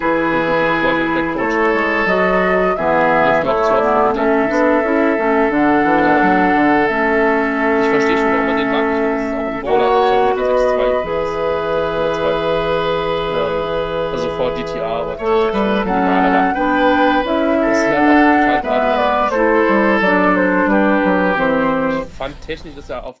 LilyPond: <<
  \new Staff \with { instrumentName = "flute" } { \time 4/4 \tempo 4 = 87 b'2 cis''4 dis''4 | e''4 cis''8 d''8 e''2 | fis''2 e''2~ | e''2 fis''4 dis''4 |
e''1~ | e''2. fis''4 | g''4 e''4 fis''4 e''8 d''8 | c''4 d''8 c''8 b'4 c''4 | }
  \new Staff \with { instrumentName = "oboe" } { \time 4/4 gis'2 a'2 | gis'4 e'4 a'2~ | a'1~ | a'2 cis''4 b'4~ |
b'1~ | b'2 cis''8 b'8 a'4 | b'4. a'4. b'4 | a'2 g'2 | }
  \new Staff \with { instrumentName = "clarinet" } { \time 4/4 e'2. fis'4 | b4 a8 b8 cis'8 d'8 e'8 cis'8 | d'2 cis'2~ | cis'2 fis'2 |
gis'1~ | gis'2 a'4 cis'4 | d'4 e'4 d'4 b4 | e'4 d'2 c'4 | }
  \new Staff \with { instrumentName = "bassoon" } { \time 4/4 e2 a8 gis8 fis4 | e4 a4. b8 cis'8 a8 | d8 e8 fis8 d8 a2~ | a2 ais4 b4 |
e1~ | e2 a8 g8 fis4 | b4 cis'4 d'4 gis4 | a8 g8 fis4 g8 fis8 e4 | }
>>